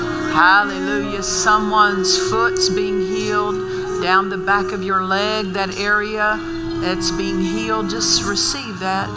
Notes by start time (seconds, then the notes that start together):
0.02 D#4
0.60 C#4
1.15 F#4
6.29 E4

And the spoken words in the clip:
Hallelujah. Someone's foot's being healed down the back of your leg, that area that's being healed. Just receive that.